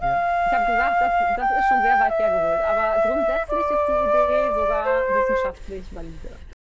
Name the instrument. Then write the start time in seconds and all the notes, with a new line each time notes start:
flute
0.00 F5
1.39 G5
2.08 E5
3.48 D5
4.84 C5